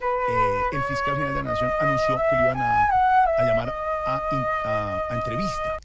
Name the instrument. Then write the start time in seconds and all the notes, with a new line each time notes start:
flute
0.00 B4
0.71 C#5
1.45 D#5
2.16 E5
2.54 G#5
2.90 F#5
3.25 E5
3.63 D#5